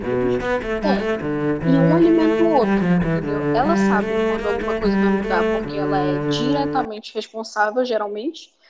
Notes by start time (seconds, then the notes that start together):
0.03 B2
0.40 B3
0.62 A3
0.82 G3
0.99 A3
1.21 D3
1.61 E3
2.02 A3
2.62 G3
2.81 F3
3.03 E3
3.22 D3
3.64 G3
4.00 A3
4.39 A#3
4.61 A3
4.83 G3
5.23 A3
5.65 D3